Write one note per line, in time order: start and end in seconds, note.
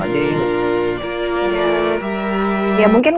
0.00 1.01 A#2
0.00 1.02 D4
0.00 1.00 F4
0.00 0.97 A#4
0.97 1.50 A#3
0.97 2.01 F4
0.97 3.00 A#4
0.97 1.97 D5
1.50 2.00 A3
2.00 3.00 G3
2.00 3.00 G4
2.00 3.00 E5